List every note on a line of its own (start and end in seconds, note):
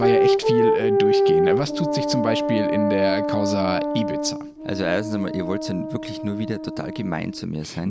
0.00 0.40 G4
0.42 0.80 A4
0.80 1.62 G4
1.66 4.56 D4
4.56 7.44 D#4